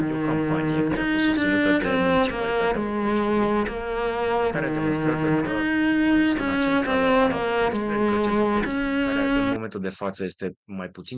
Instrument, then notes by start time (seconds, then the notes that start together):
cello
0.00 D#3
0.96 D#4
1.36 D4
1.83 C4
2.29 A#3
2.75 G#3
3.67 A#3
4.54 D#3
5.45 D#4
6.39 C#4
6.86 C4
7.30 A#3
7.72 G#3
8.65 C#4